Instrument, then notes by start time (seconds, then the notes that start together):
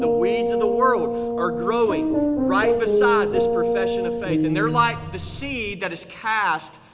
tuba
0.00 A#3
1.88 D#4
2.13 D4
2.37 C4
2.62 A#3
2.83 G#3
3.32 A#3
4.25 D#3